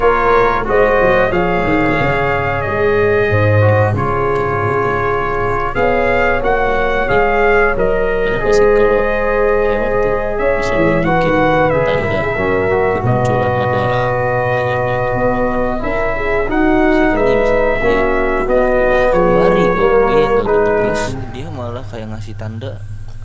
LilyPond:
<<
  \new Staff \with { instrumentName = "trumpet" } { \time 4/4 \tempo 4 = 91 cis''4 dis''4 f''2 | dis''2 cis''2~ | cis''8. f''4 fis''4 f''4 dis''16~ | dis''2.~ dis''8. e''16~ |
e''8. fis''4 e''2 dis''16~ | dis''1 | e''4 fis''4 e''2 | dis''4 cis''2 b'4 | }
  \new Staff \with { instrumentName = "horn" } { \time 4/4 ais'4 c''4 cis''2~ | cis''4 c''4 gis'2~ | gis'8. cis''2.~ cis''16~ | cis''8. c''2. cis''16~ |
cis''8. b'4. ais'16 gis'16 ais'4 b'16~ | b'1 | ais'8 gis'8 fis'4 b'4 fis'4~ | fis'4 gis'4 ais'4 gis'4 | }
  \new Staff \with { instrumentName = "trombone" } { \time 4/4 f'4 fis'4 gis'2~ | gis'4. fis'8 f'2~ | f'8. gis'4 fis'4 gis'4 ais'16~ | ais'8. gis'2.~ gis'16~ |
gis'8. fis'4 gis'8 e'8 cis'8 fis'8.~ | fis'1 | e'4 dis'2 cis'4 | b2 ais4 dis'4 | }
  \new Staff \with { instrumentName = "tuba" } { \time 4/4 ais4 gis8 fis8 f8 dis8 cis4 | gis4 gis,4 cis2~ | cis8. b4 ais4 gis4 fis16~ | fis8. gis2. cis'16~ |
cis'16 e8. dis8. cis4 fis4 b,16~ | b,2. b4 | cis'4 dis'4 gis4 ais4 | b4 f4 g4 gis4 | }
>>